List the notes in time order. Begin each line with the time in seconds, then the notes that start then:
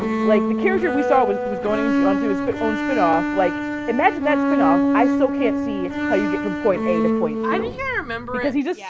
0.00 A3
0.80 B3
1.67 C#4
2.53 D4
4.21 C#4
5.90 D4
6.75 A3